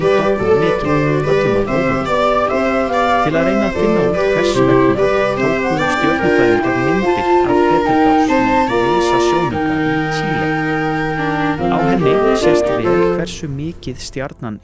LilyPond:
<<
  \new Staff \with { instrumentName = "flute" } { \time 4/4 \tempo 4 = 145 d''1 | e''4 d''4 e''4 f''4 | e''4 d''2 c''4 | d''4 e''8 fis''8 g''2~ |
g''4 a''4 ais''4 g''4 | a''4 ais''2 g''4~ | g''1 | f''4 dis''4 d''4 c''4 | }
  \new Staff \with { instrumentName = "viola" } { \time 4/4 b'4 a'8 b'8 c''4 b'4 | c''4 d''4 c''4 d''4 | c''2 b'4 g'4 | b'4 c''4 d''4 ais'4 |
c''2 ais'2 | c''4 d''2 ais'4~ | ais'1~ | ais'8 a'8 g'4 f'8 g'8 a'4 | }
  \new Staff \with { instrumentName = "viola" } { \time 4/4 g'4 a'4 g'8 fis'8 g'4~ | g'1~ | g'4 a'4 g'8 f'8 e'4 | g'2 d'8 e'8 f'4 |
g'4 f'2 dis'4~ | dis'4 f'2 dis'4~ | dis'2. d'4 | c'4 ais8 c'8 d'8 dis'8 f'4 | }
  \new Staff \with { instrumentName = "tuba" } { \time 4/4 g4 fis4 d4 g4 | c'4 b4 c'4 b4 | c'4 f4 g4 c4 | g4 c'4 b8 c'8 d'4 |
e'4 f'4 d'4 dis'4 | c'4 ais2 dis4~ | dis1 | f4 g8 a8 ais4 f4 | }
>>